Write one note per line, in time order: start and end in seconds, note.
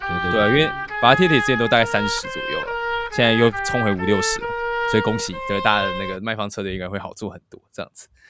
0.00 0.88 G4
0.88 1.76 G#4
1.76 2.21 A#4
2.23 2.66 C5
2.66 3.10 A#4
3.10 3.51 G#4
3.51 3.95 G4
3.97 4.40 A4
4.40 5.28 A#4
5.32 6.17 C5